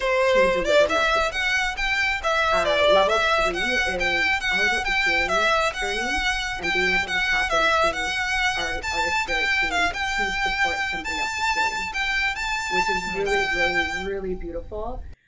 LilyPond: \new Staff \with { instrumentName = "violin" } { \time 4/4 \tempo 4 = 136 c''4. d''8 e''4 fis''4 | g''4 e''4 d''4 e''4 | fis''4 g''4 fis''4 g''4 | e''4 fis''2 g''4 |
fis''4 e''4 fis''2 | a''4 g''4 f''8 g''4.~ | g''4 a''2 g''4 | a''2 g''2 | }